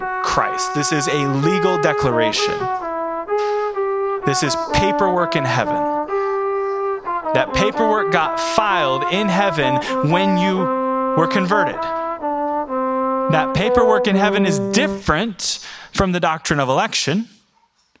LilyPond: \new Staff \with { instrumentName = "trombone" } { \time 4/4 \tempo 4 = 128 fis'2. gis'4~ | gis'8 dis'8 gis'8 fis'8 e'4 gis'4 | g'4 fis'8 e'8 d'4 e'4 | d'4 g'2 f'8 dis'8 |
c'8 d'8 g'8 e'4 f'4 e'8~ | e'8 d'8 c'8 d'4 c'4.~ | c'8 d'8 e'4 d'4 c'4~ | c'4 b4 g2 | }